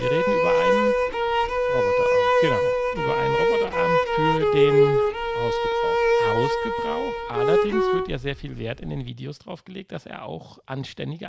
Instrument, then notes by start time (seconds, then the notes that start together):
violin
0.00 B4
1.12 A#4
1.48 B4
2.94 A#4
3.71 B4
4.05 A#4
4.39 G#4
5.13 A#4
7.32 G#4
7.71 F#4